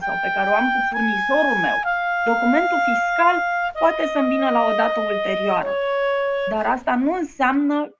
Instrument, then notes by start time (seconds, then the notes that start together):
clarinet
0.00 G5
0.92 G#5
1.84 F5
3.74 D#5
5.62 C#5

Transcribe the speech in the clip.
sau pe care o am cu furnizorul meu, documentul fiscal poate să-mi vină la o dată ulterioară. Dar asta nu înseamnă